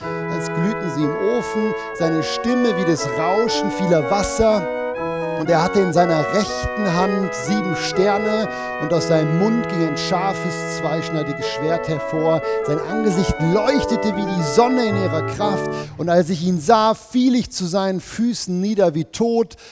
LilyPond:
<<
  \new Staff \with { instrumentName = "trumpet" } { \time 4/4 \tempo 4 = 121 b'2 cis''2~ | cis''4 d''4 e''4 fis''4~ | fis''2 gis''4 fis''4 | e''4 dis''4. e''8 fis''4 |
e''4 dis''4 e''2~ | e''1~ | e''2 fis''2 | e''8 fis''16 g''16 e''2 d''4 | }
  \new Staff \with { instrumentName = "horn" } { \time 4/4 gis'2 a'2 | cis''4 b'4 a'4. b'8 | cis''4 b'2 ais'4 | cis''4 b'2.~ |
b'1~ | b'2. cis''4~ | cis''4. b'8 a'4 b'4~ | b'8 g'8 a'4. g'8 fis'4 | }
  \new Staff \with { instrumentName = "trombone" } { \time 4/4 e'1 | fis'2 e'4 d'4 | cis'4 dis'4 e'8 dis'8 cis'4 | fis'2 gis'4 fis'4 |
gis'4 fis'4 gis'2~ | gis'2. a'4 | e'4 a'8 g'8 fis'8 e'8 d'4~ | d'2 cis'4 a4 | }
  \new Staff \with { instrumentName = "tuba" } { \time 4/4 e2 a2 | ais4 b4 cis'4 d'4 | ais4 b4 e4 fis4 | ais4 b4 gis4 dis4 |
gis8 a8 b4 e2~ | e2. a8 b8 | cis'8 b8 a4 d'8 cis'8 b8 a8 | g8 e8 a4 a,4 d4 | }
>>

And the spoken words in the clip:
als glühten sie im Ofen. Seine Stimme wie das Rauschen vieler Wasser. Und er hatte in seiner rechten Hand sieben Sterne und aus seinem Mund ging ein scharfes, zweischneidiges Schwert hervor. Sein Angesicht leuchtete wie die Sonne in ihrer Kraft. Und als ich ihn sah, fiel ich zu seinen Füßen nieder wie tot.